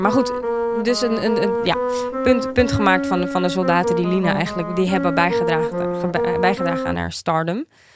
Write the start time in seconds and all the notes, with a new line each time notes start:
0.01 B3
0.41 A#3
0.87 G#3
1.24 A#3
1.71 B3
2.11 C4
2.55 C#4
3.60 C4
3.81 A#3
4.02 G#3
4.21 G3
4.44 G#3
4.85 C#4
5.28 A#3
5.70 F3
6.14 A#3
6.56 C4